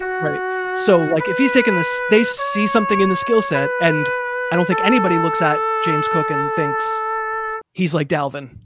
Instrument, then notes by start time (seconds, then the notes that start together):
trumpet
0.00 F#4
1.18 B4
2.37 C#5
3.53 B4
4.71 A4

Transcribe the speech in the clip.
Right. So like if he's taking this, they see something in the skill set, and I don't think anybody looks at James Cook and thinks he's like Dalvin.